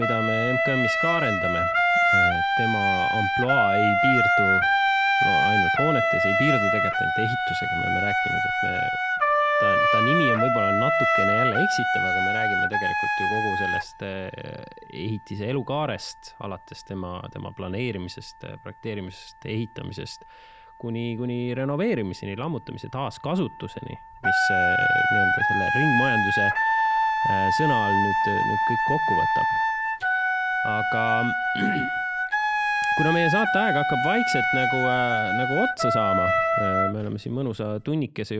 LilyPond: \new Staff \with { instrumentName = "trumpet" } { \time 4/4 \tempo 4 = 52 e''4. f''8 g''4 f''4 | g''4 e''4 fis''2 | d''4 e''4 fis''4 gis''4 | a''1~ |
a''1~ | a''4 fis''4 gis''4 a''4~ | a''2 fis''2 | gis''4 fis''2 e''4 | }